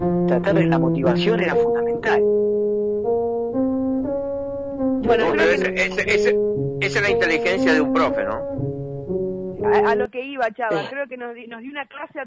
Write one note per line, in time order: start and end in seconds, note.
0.00 0.45 F3
0.49 0.99 E3
1.02 1.51 F3
1.51 2.02 A#3
2.04 3.03 G#3
3.03 3.53 A#3
3.53 4.03 C4
4.04 4.78 C#4
4.78 5.03 C4
5.04 5.29 A#3
5.29 5.55 G#3
5.55 6.05 F#3
6.05 6.55 G#3
6.55 7.06 C#3
7.07 7.56 A#3
7.56 8.06 C4
8.06 8.57 C#4
8.57 9.07 C#3
9.07 9.58 F#3
9.59 10.05 G#3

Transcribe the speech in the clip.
tratar de la motivación era fundamental. Bueno, pero ese, ese, ese, esa es la inteligencia de un profe, ¿no? A, a lo que iba, Chava, creo que nos, di, nos dio una clase a